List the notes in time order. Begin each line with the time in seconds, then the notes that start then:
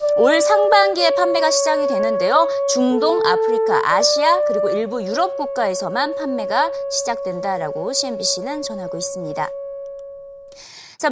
0.00 D5
0.97 C#5
2.90 A4
3.89 D5
4.84 C#5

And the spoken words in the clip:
올 상반기에 판매가 시작이 되는데요. 중동, 아프리카, 아시아 그리고 일부 유럽 국가에서만 판매 가 시작된다라고 CNBC는 전하고 있습니다. 자,